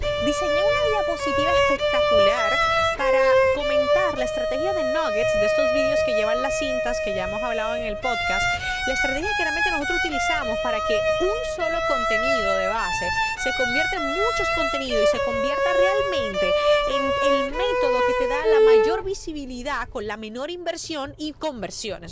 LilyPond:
\new Staff \with { instrumentName = "violin" } { \time 4/4 \tempo 4 = 101 d''2 cis''4 d''4 | e''4 c''4 d''4 dis''4~ | dis''1~ | dis''4. f''4 fis''4 gis''8~ |
gis''8 fis''8 f''8 dis''2 e''8~ | e''4. a''4 fis''4 e''8~ | e''4 d''8 cis''2 d''8~ | d''8 cis''4 b'4. a'4 | }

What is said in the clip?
Diseñé una diapositiva espectacular para comentar la estrategia de Nuggets, de estos vídeos que llevan las cintas que ya hemos hablado en el podcast, la estrategia que realmente nosotros utilizamos para que un solo contenido de base se convierta en muchos contenidos y se convierta realmente en el método que te da la mayor visibilidad con la menor inversión y conversiones.